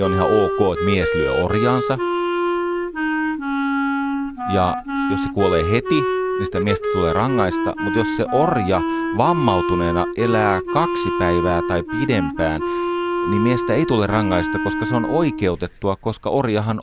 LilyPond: \new Staff \with { instrumentName = "clarinet" } { \time 4/4 \tempo 4 = 124 g'4. gis'8 ais'4 gis'4 | f'2 dis'4 cis'4~ | cis'4 b4 cis'4 gis'4 | fis'4. gis'16 a'16 gis'4 fis'8 e'8 |
dis'4 b4 e'4 f'4~ | f'4 fis'4 f'2~ | f'8 dis'8 cis'8 dis'8 f'2~ | f'4 dis'2. | }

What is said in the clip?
okay, on ihan ok, että mies lyö orjaansa, ja jos se kuolee heti, niin sitä miestä tulee rangaista, mutta jos se orja vammautuneena elää kaksi päivää tai pidempään, niin miestä ei tule rangaista, koska se on oikeutettua, koska orjahan